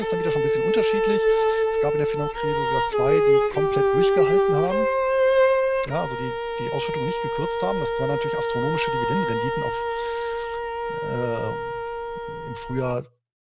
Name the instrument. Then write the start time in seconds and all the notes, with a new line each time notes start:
violin
0.00 A4
2.34 A#4
2.92 G#4
3.54 G4
4.70 C5
5.89 A#4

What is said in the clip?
ist dann wieder schon ein bisschen unterschiedlich. Es gab in der Finanzkrise wie gesagt, zwei, die komplett durchgehalten haben. Ja, also die die Ausschüttung nicht gekürzt haben. Das waren natürlich astronomische Dividendenrenditen auf äh, im Frühjahr